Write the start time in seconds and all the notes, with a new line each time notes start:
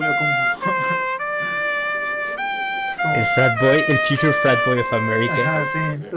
0.00 F5
0.60 C5
1.19 D5
2.37 G5
2.97 F5
3.55 D#5
4.16 D5
4.76 C5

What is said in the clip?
veo como... como El frat boy, el future frat boy of America. Ajá, sí. O